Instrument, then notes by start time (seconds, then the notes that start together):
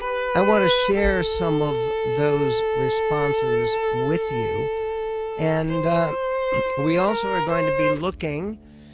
violin
0.00 B4
0.94 A4
5.68 C5
7.07 A#4
7.49 C5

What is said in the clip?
I want to share some of those responses with you. And uh, we also are going to be looking